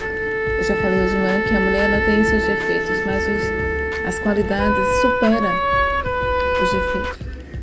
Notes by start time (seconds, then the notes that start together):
0.00 A4
4.57 B4
5.30 C#5
6.04 B4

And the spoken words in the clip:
Eu já falei hoje de manhã que a mulher ela tem seus defeitos, mas os, as qualidades supera os defeitos.